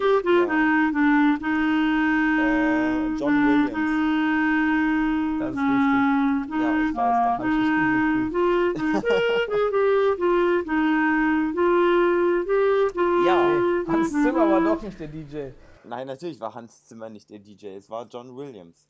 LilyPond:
\new Staff \with { instrumentName = "clarinet" } { \time 4/4 \tempo 4 = 130 g'8 f'8 dis'4 d'4 dis'4~ | dis'2. d'4 | dis'1 | cis'2 dis'4 ais4 |
dis'2 f'4 dis'8 ais'8~ | ais'8 gis'8 g'4 f'4 dis'4~ | dis'4 f'2 g'4 | f'2 e'8 d'8 e'4 | }